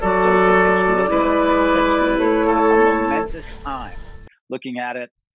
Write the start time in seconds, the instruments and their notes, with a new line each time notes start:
0.00 bassoon F#3, clarinet F#4, oboe A4, flute D5
1.07 bassoon G#3, clarinet E4, oboe B4
2.17 bassoon A3, flute C#5
2.46 oboe A4